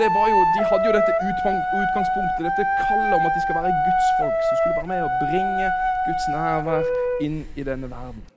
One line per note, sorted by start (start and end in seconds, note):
0.00 0.58 A5
0.58 1.18 E5
1.18 2.40 F#5
2.42 3.61 G5
3.61 4.21 F#5
4.21 4.82 E5
4.86 6.65 F#5
6.65 7.26 B4